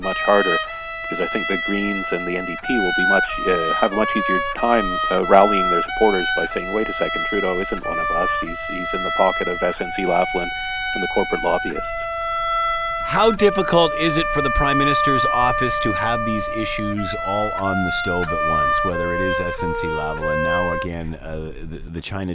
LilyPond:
\new Staff \with { instrumentName = "oboe" } { \time 4/4 \tempo 4 = 92 dis''4 e''2. | fis''4 dis''4 cis''4 dis''4 | e''4 fis''4 e''2 | d''4 e''2 fis''4~ |
fis''2 e''2~ | e''8 d''2.~ d''8~ | d''2 e''4 f''4 | d''4 c''4 ais'4 c''4 | }